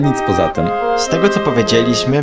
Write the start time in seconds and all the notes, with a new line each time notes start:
0.00 D#4 G4 D#5 G5
0.53 G#3 G#4 C5 F5
0.79 A#3
1.05 C4 G4 D#5
1.35 G#3
1.60 F3 G#4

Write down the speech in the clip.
nic poza tym. Z tego co powiedzieliśmy,